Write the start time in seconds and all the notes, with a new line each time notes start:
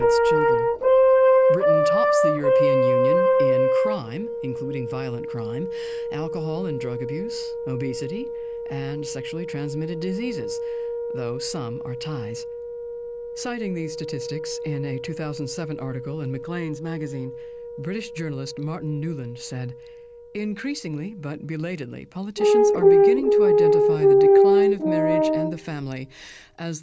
0.00 A#4
0.81 C5
1.60 D5
2.42 C5
4.03 A#4
22.37 G#4
22.81 G4
23.23 G#4
23.99 G4
24.79 D#4